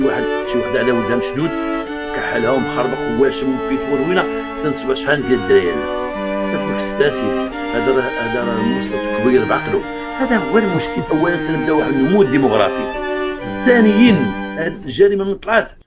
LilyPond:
<<
  \new Staff \with { instrumentName = "violin" } { \time 4/4 \tempo 4 = 130 d''2. e''4 | fis''2. e''4~ | e''2.~ e''16 fis''8.~ | fis''16 d''2. dis''8.~ |
dis''16 f''4 g''4 ais''4 gis''8.~ | gis''16 g''4 f''2~ f''8. | g''2~ g''8 ais''8 a''4~ | a''4 g''2. | }
  \new Staff \with { instrumentName = "violin" } { \time 4/4 a'4 b'2 a'4~ | a'1~ | a'2.~ a'16 fis'8.~ | fis'4~ fis'16 b'2 g'8.~ |
g'16 ais'2. c''8.~ | c''16 ais'2.~ ais'8.~ | ais'2. dis''4 | d''4 b'2. | }
  \new Staff \with { instrumentName = "viola" } { \time 4/4 fis'2 g'4 e'4 | d'2. cis'4~ | cis'1~ | cis'16 d'2. c'8.~ |
c'16 d'4 dis'2~ dis'8.~ | dis'4~ dis'16 d'2~ d'8. | dis'2 g'2 | fis'4 d'2. | }
  \new Staff \with { instrumentName = "cello" } { \time 4/4 d'4 b2 cis'4 | d'4 d2 a4~ | a2.~ a16 ais8.~ | ais16 b4 g2 c'8.~ |
c'16 ais4 dis'4 g4 gis8.~ | gis16 dis4 ais2~ ais8. | dis2 dis'8 d'8 c'4 | d'4 g2. | }
>>